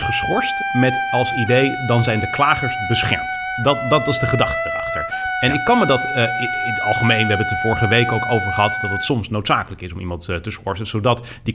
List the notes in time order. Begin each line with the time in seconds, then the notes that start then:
0.00 G5
1.47 F#5
3.67 E5
5.10 F#5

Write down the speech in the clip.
geschorst met als idee, dan zijn de klagers beschermd. Dat, dat is de gedachte erachter. En ik kan me dat uh, in het algemeen, we hebben het er vorige week ook over gehad, dat het soms noodzakelijk is om iemand uh, te schorsen, zodat die